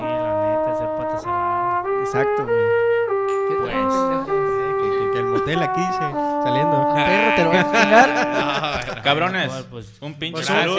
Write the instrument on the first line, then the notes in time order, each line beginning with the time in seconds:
trombone
0.00 D#4
1.23 F4
1.84 G4
2.13 G#4
2.47 A#4
3.07 G4
3.71 C4
4.27 G4
5.53 F#4
6.12 D4